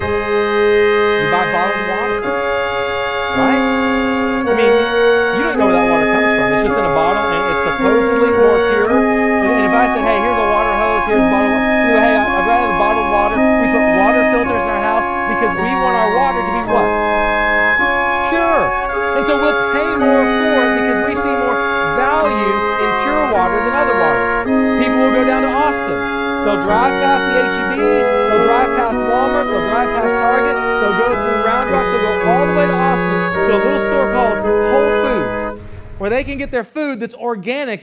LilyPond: <<
  \new Staff \with { instrumentName = "oboe" } { \time 4/4 \tempo 4 = 54 dis''2 f''2 | fis''4 gis''4 f''4. fis''8 | gis''1~ | gis''2 ais''4 gis''4~ |
gis''4 f''4 fis''4 f''4 | dis''4 cis''4 dis''4 f''4 | fis''4 e''4 dis''4 cis''8 dis''8 | e''8 dis''8 cis''2 b'4 | }
  \new Staff \with { instrumentName = "trumpet" } { \time 4/4 c''2 cis''2~ | cis''4 dis''4 cis''2 | dis''4 cis''4 dis''4 cis''4 | dis''4 cis''2 c''4 |
cis''2 dis''4 cis''4 | c''4 ais'4 gis'2 | ais'4 gis'4 fis'8 gis'8 ais'4 | b'2 ais'4 gis'4 | }
  \new Staff \with { instrumentName = "trombone" } { \time 4/4 gis'1 | ais'4 gis'2 ais'4 | gis'8 fis'8 f'4 dis'4 f'4 | dis'4 f'4 fis'8 f'8 dis'4 |
f'8 fis'8 gis'2.~ | gis'8 fis'8 f'4 dis'4 cis'4~ | cis'4 b8 cis'8 dis'8 e'8 fis'4 | gis'2 dis'2 | }
  \new Staff \with { instrumentName = "tuba" } { \time 4/4 gis2 cis'4 c'4 | ais4 c'4 cis'4 c'8 ais8 | c'4 cis'4 c'4 cis'4 | c'4 cis'4 fis4 gis4 |
cis'2 c'4 cis'4 | gis4 ais4 c'4 cis'4 | fis4 gis8 ais8 b4 ais4 | gis8 fis8 f4 g4 gis4 | }
>>